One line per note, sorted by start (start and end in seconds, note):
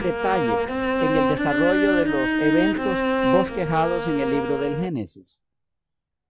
0.00 0.68 A#3
0.68 1.37 C4
1.37 2.05 D4
2.05 2.75 D#4
2.77 3.47 C4
3.48 4.87 A#3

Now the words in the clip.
detalle en el desarrollo de los eventos bosquejados en el libro del Génesis.